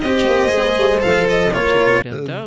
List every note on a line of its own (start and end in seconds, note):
0.00 0.27 C4
0.00 0.48 G4
0.00 1.51 C5
0.00 1.01 D#5
0.27 0.52 A#3
0.48 0.77 G#3
0.48 0.99 G#4
0.77 1.02 G3
0.99 1.52 F3
0.99 1.50 A4
0.99 1.27 F5
1.29 1.53 D#5
1.51 2.02 A#3
1.51 2.02 F4
1.51 2.02 A#4
1.51 2.02 C#5